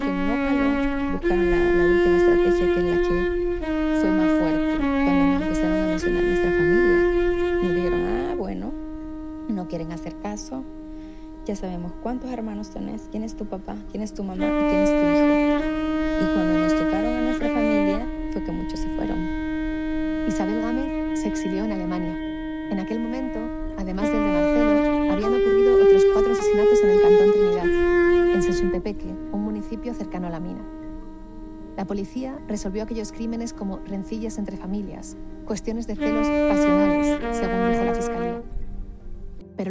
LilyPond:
\new Staff \with { instrumentName = "viola" } { \time 4/4 \tempo 4 = 50 cis'4 f'2 dis'4 | cis'8 dis'8 f'2 dis'4~ | dis'1 | d'4 dis'4. d'8 dis'4~ |
dis'1 | d'4 g'4 gis'4 f'4 | dis'1~ | dis'2 d'4 ais4 | }